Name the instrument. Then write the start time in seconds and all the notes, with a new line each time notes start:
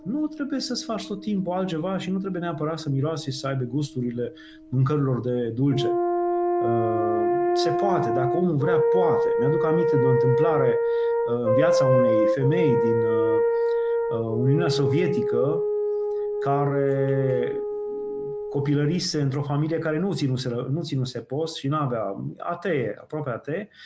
horn
0.00 D#4
5.69 F4
8.60 A#4
11.43 C5
12.40 A#4
14.27 G#4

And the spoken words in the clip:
Nu trebuie să-ți faci tot timpul altceva și nu trebuie neapărat să miroase și să aibă gusturile mâncărilor de dulce. Uh, se poate, dacă omul vrea, poate. Mi-aduc aminte de o întâmplare uh, în viața unei femei din uh, Uniunea Sovietică care copilărise într-o familie care nu ținuse, nu ținuse post și nu avea atee, aproape atee,